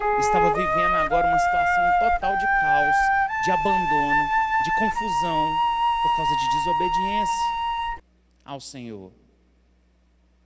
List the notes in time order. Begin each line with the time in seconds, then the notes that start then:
0.00 G#4
0.54 D#5
1.09 F5
2.21 G5
3.28 A5
4.94 A#5